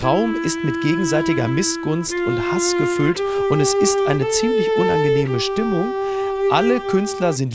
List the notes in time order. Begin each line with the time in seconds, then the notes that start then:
0.02 E4
2.09 F4
3.16 G4
4.20 A4
5.27 G4